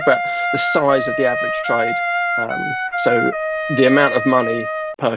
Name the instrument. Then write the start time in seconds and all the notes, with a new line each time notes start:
trumpet
0.00 F5
0.87 D#5
1.64 F5
2.49 F#5
2.91 F5
3.31 D#5